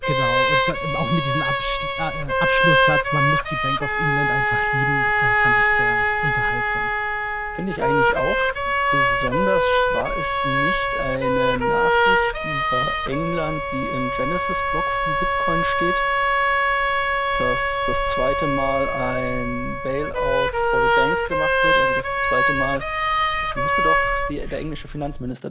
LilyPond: \new Staff \with { instrumentName = "oboe" } { \time 4/4 \tempo 4 = 79 c''4 cis''2 c''4 | cis''8 dis''8 gis'2.~ | gis'2~ gis'16 ais'8 c''8 cis''8.~ | cis''16 b'4 cis''4. b'8 ais'8.~ |
ais'16 dis''4 cis''2~ cis''8.~ | cis''1~ | cis''2~ cis''8 b'8 ais'4 | c''4 cis''4 dis''4 cis''4 | }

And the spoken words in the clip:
genau, und da, auch mit diesem Absch äh, Abschlusssatz, man muss die Bank of England einfach lieben, äh, fand ich sehr unterhaltsam. Finde ich eigentlich auch. Besonders schwer ist nicht eine Nachricht über England, die im Genesis-Blog von Bitcoin steht, dass das zweite Mal ein Bailout for the Banks gemacht wird. Also dass das zweite Mal, das müsste doch die, der englische Finanzminister